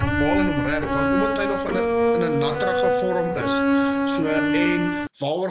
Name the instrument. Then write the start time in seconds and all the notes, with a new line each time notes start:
double bass
0.00 D4
0.84 C#4
1.70 A#3
2.53 B3
3.39 C#4
4.24 D4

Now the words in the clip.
baal en hom rap want omdat hy nog in 'n in 'n natterige vorm is. So en waaroor